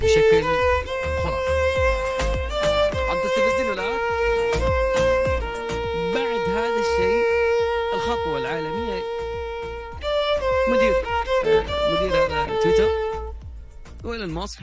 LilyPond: \new Staff \with { instrumentName = "violin" } { \time 4/4 \tempo 4 = 144 a'4 b'4 c''2~ | c''2 d''4 c''4~ | c''4 ais'2 c''4~ | c''4 ais'2.~ |
ais'1~ | ais'1 | d''4 c''4. ais'8 c''8 a'8 | d''4 c''8 ais'8 a'2 | }